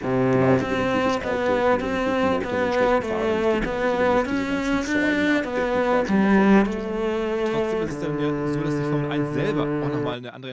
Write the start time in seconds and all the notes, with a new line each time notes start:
0.03 C3
0.60 C4
1.23 B3
1.79 C4
2.44 B3
3.01 A3
3.64 B3
4.25 C#4
4.86 D4
5.44 B3
6.08 G3
6.65 A3
7.90 D3